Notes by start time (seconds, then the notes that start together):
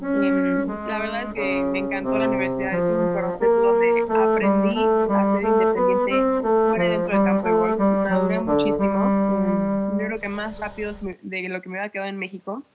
0.00 C#4
0.66 G#3
1.35 C#3
2.02 C3
2.70 F3
3.39 A#3
4.08 A3
4.40 G3
4.73 A3
5.07 G3
5.41 A3
5.75 B3
6.09 C4
6.42 A3
6.76 F3
7.10 G3
7.42 A3
7.77 G3
8.08 F#3
8.45 D3
8.78 G3